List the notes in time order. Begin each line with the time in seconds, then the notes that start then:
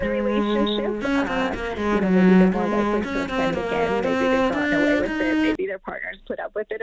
0.01 G#3
1.01 C#4
1.27 C4
1.54 A#3
1.76 G#3
2.02 F#3
2.52 G#3
3.03 C#4
3.29 C4
3.53 A#3
4.03 C4
4.53 D4
5.06 D#4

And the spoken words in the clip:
the relationship. Uh, you know, maybe they're more likely to offend again. Maybe they've gotten away with it. Maybe their partners put up with it.